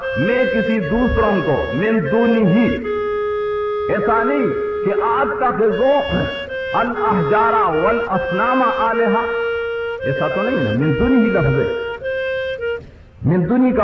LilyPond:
\new Staff \with { instrumentName = "clarinet" } { \time 4/4 \tempo 4 = 150 c''2 cis''2~ | cis''4 c''4 cis''4 gis'4~ | gis'1~ | gis'2~ gis'16 cis''4.~ cis''16~ |
cis''16 c''4 gis'2 ais'8.~ | ais'16 c''2 ais'4.~ ais'16~ | ais'4 c''2 ais'4~ | ais'2 c''4. ais'8 | }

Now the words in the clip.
میں کسی دوسروں کو من دونی ہی۔ ایسا نہیں کہ آج کا خزو الحجارہ ول اسنامہ آلیہ۔ ایسا تو نہیں نا مندونی ہی لفظ ہے۔ مندونی کا